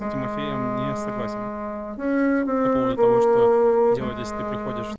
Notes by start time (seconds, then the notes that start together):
0.00 G#3
1.97 C#4
2.45 C4
2.96 A#3
4.00 G#3